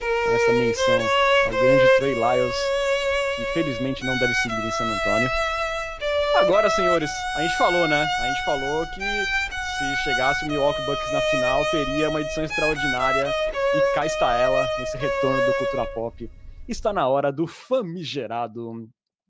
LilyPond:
\new Staff \with { instrumentName = "violin" } { \time 4/4 \tempo 4 = 120 ais'4. c''8 cis''4 c''4 | cis''1 | fis''4 e''2. | d''4 e''4 fis''2~ |
fis''2 g''4 fis''4~ | fis''4 dis''2.~ | dis''4 gis''8 fis''8 e''8 dis''8 cis''4 | dis''2 cis''2 | }